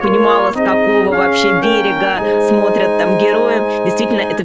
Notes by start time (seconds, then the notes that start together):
0.00 A#3 F4 A#4 C#5
0.53 C4 D#4 G#4 D#5
1.07 C#4 F5
1.62 A#3 A#4 G5
2.14 G#3 D#4 C5 G#5